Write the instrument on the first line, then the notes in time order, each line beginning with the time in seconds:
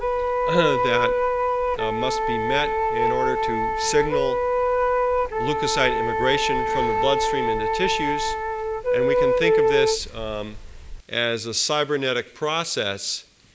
flute
0.00 B4
1.77 A4
4.09 B4
5.30 A4
8.83 B4
9.40 A4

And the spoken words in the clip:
that uh, must be met in order to signal leukocyte immigration from the bloodstream into tissues. And we can think of this um, as a cybernetic process